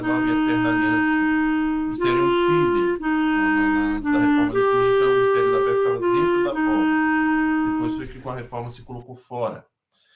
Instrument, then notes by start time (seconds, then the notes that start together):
clarinet
0.00 D#4
1.97 F4
2.99 D#4
4.01 D4
4.51 G4
5.98 F4
6.51 D#4